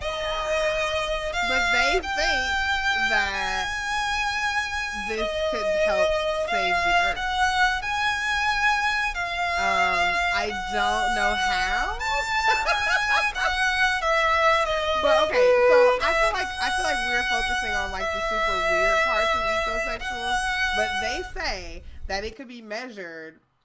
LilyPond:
\new Staff \with { instrumentName = "violin" } { \time 4/4 \tempo 4 = 90 dis''2 f''4 g''4~ | g''4 gis''2~ gis''8. dis''16~ | dis''4.~ dis''16 f''4 fis''4 gis''16~ | gis''4.~ gis''16 f''2 fis''16~ |
fis''2 a''4 gis''4 | fis''4 e''4 dis''4 b'4 | e''8 fis''2~ fis''8 e''4~ | e''2 fis''2 | }